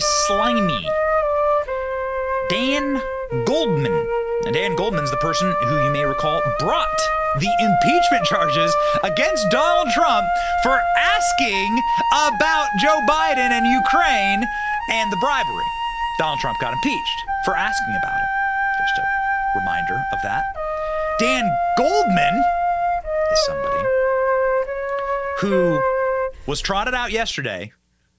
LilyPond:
\new Staff \with { instrumentName = "flute" } { \time 4/4 \tempo 4 = 73 d''4 dis''8 d''8 c''2 | ais'2 d''2 | dis''4 f''4 d''4 dis''4 | f''2 ais''4 gis''4 |
g''4. gis''8 ais''2~ | ais''4 g''2.~ | g''4 dis''4 f''2 | dis''8 cis''8 c''4 cis''4 c''4 | }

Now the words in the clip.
slimy Dan Goldman. And Dan Goldman's the person who you may recall brought the impeachment charges against Donald Trump for asking about Joe Biden and Ukraine and the bribery. Donald Trump got impeached for asking about it. Just a reminder of that. Dan Goldman is somebody who was trotted out yesterday,